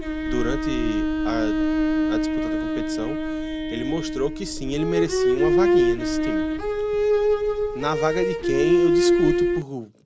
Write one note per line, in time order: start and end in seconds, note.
0.00 4.74 D#4
4.76 5.07 G#4
5.08 5.37 F#4
5.37 5.97 F4
5.97 6.58 D#4
6.58 7.80 G#4
7.80 8.41 A#4
8.42 9.62 F4